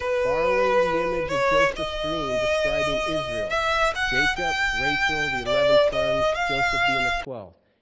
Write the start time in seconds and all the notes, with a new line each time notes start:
0.00 B4
1.28 C#5
1.76 D#5
3.49 E5
3.95 F#5
4.36 G5
5.45 D5
5.92 D#5
6.35 F5